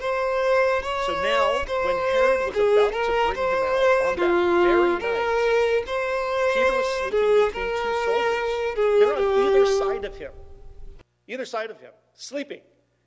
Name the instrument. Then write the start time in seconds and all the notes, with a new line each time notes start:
violin
0.00 C5
0.82 C#5
1.67 C5
2.54 G#4
2.92 A#4
3.35 C5
4.17 F4
5.00 A#4
5.86 C5
7.11 G#4
7.53 A#4
8.75 G#4
9.16 G4